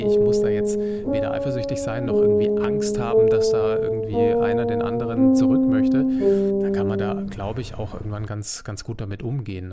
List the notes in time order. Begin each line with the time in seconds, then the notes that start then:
0.00 G#3
1.06 C#4
2.07 G#3
3.09 A3
4.13 A#3
5.16 C4
6.19 G3